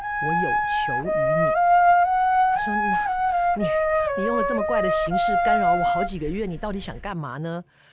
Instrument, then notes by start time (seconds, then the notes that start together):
flute
0.00 G#5
1.04 D#5
1.55 F5
2.04 F#5
2.55 G#5
3.06 F#5
3.31 F5
3.58 D#5
4.07 C#5
4.58 D#5
5.09 F5